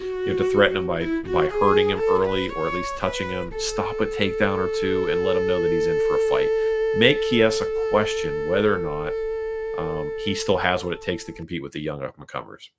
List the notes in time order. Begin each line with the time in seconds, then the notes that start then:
0.00 F#4
1.00 E4
1.25 F#4
1.50 G#4
1.97 A4
2.25 B4
2.49 C#5
2.99 B4
3.51 A4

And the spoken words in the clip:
You have to threaten him by by hurting him early, or at least touching him. Stop a takedown or two, and let him know that he's in for a fight. Make Chiesa question whether or not um, he still has what it takes to compete with the young up and comers,